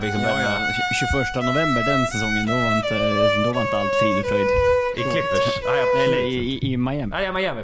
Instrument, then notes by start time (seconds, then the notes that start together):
violin
0.00 F#5
1.40 E5
2.10 F#5
2.47 E5
2.82 D5
3.53 C#5
4.23 B4
4.97 C#5
5.61 B4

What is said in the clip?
Liksom Ja, vem ja. är- 21 november den säsongen, då var inte, då var inte allt frid och fröjd. I Clippers? Nej, absolut Eller i, i, i Miami. Nej, Miami.